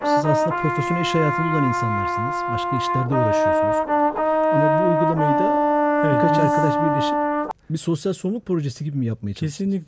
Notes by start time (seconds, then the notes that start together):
0.02 D4
0.24 D#4
0.50 F4
3.12 D#4
3.87 D4
4.17 D#4
5.16 D4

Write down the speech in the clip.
Siz aslında profesyonel iş hayatında olan insanlarsınız. Başka işlerde uğraşıyorsunuz. Ama bu uygulamayı da evet, birkaç biz, arkadaş birleşip bir sosyal sorumluluk projesi gibi mi yapmaya çalışıyorsunuz?